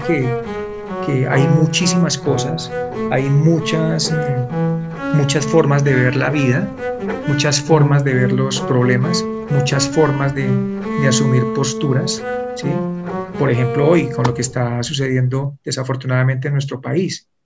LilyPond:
\new Staff \with { instrumentName = "double bass" } { \time 4/4 \tempo 4 = 133 b8 ais8 gis4 fis4 e4 | fis4 b,4 b8 a8 gis4 | a4 b4 e4 cis'4 | a4 d'4 c'4 b8 g16 c'16 |
d'4 d4 g4 fis8 g8 | a4 b8 cis'8 d'4 g4 | a2. b4 | f4 fis8 gis8 ais2 | }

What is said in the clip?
que, que hay muchísimas cosas, hay muchas, mm, muchas formas de ver la vida, muchas formas de ver los problemas, muchas formas de, de asumir posturas, ¿sí? Por ejemplo, hoy con lo que está sucediendo desafortunadamente en nuestro país.